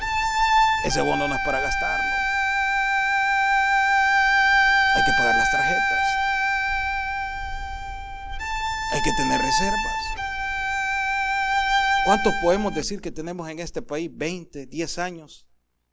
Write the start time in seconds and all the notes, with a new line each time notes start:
0.00 A5
0.89 G5
8.39 A5
10.16 G5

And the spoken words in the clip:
Ese bono no es para gastarlo. Hay que pagar las tarjetas. Hay que tener reservas. ¿Cuántos podemos decir que tenemos en este país 20, 10 años